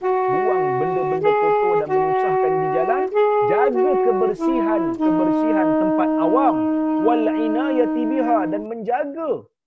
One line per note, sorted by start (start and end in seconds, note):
0.01 1.20 F#4
1.20 1.82 G#4
1.85 3.09 F#4
3.11 3.70 G#4
3.70 4.32 F#4
4.35 4.96 E4
4.96 8.66 D#4